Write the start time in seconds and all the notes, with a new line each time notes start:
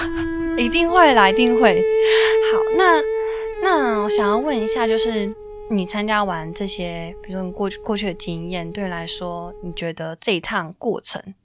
0.00 E4
0.88 A4
3.54 G#4
4.45 A4
5.33 G#4